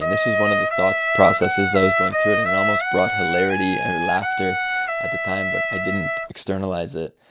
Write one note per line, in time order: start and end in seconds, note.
0.00 0.70 D#5
0.70 1.40 E5
1.41 1.74 F#5
1.74 2.09 E5
2.11 2.45 D#5
2.45 2.80 E5
2.80 3.49 F#5
3.49 4.19 G#5
4.21 4.87 F#5
4.87 6.27 E5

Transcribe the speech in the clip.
And this was one of the thoughts processes that I was going through it, and it almost brought hilarity or laughter at the time, but I didn't externalize it.